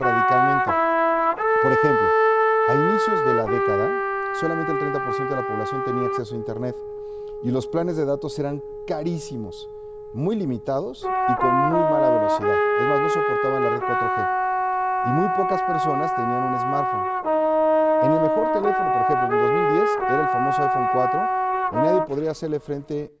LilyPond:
\new Staff \with { instrumentName = "trombone" } { \time 4/4 \tempo 4 = 87 fis'4 e'4 a'2~ | a'4 g'2.~ | g'4 gis'2.~ | gis'1 |
fis'8 f'8 dis'4 gis'2 | fis'1~ | fis'4 dis'2 fis'4 | gis'4 fis'2~ fis'8 dis'8 | }